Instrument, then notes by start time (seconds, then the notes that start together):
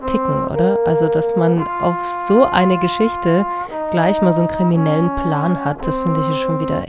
trombone
0.00 C4
0.51 A#3
1.58 F4
3.70 D#4
4.73 C#4
5.79 C4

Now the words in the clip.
ticken, oder? Also, dass man auf so eine Geschichte gleich mal so einen kriminellen Plan hat, das finde ich schon wieder